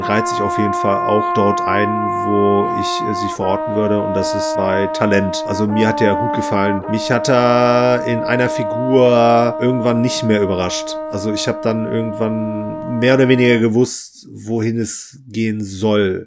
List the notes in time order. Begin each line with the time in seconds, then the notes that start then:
0.00 F4
3.41 D#4
5.69 D4
6.83 D#4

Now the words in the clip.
reiht sich auf jeden Fall auch dort ein, wo ich äh, sie verorten würde und das ist bei Talent. Also mir hat der gut gefallen. Mich hat er in einer Figur irgendwann nicht mehr überrascht. Also ich habe dann irgendwann mehr oder weniger gewusst, wohin es gehen soll.